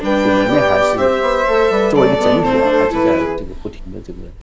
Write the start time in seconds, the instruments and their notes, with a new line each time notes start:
0.00 bassoon G3, viola D4, flute B4, violin G5
0.47 bassoon B3, viola G4, flute D5
0.96 bassoon C4, flute C5, violin E5
1.21 bassoon B3
1.47 bassoon A3, viola A4
1.70 bassoon G3, flute B4
1.94 bassoon F#3, viola A3, flute A4, violin D5
2.18 bassoon G#3, viola B3
2.43 bassoon A3, viola C4, violin C5
2.63 viola D4
2.89 bassoon E3, viola E4, violin B4
3.17 flute G#4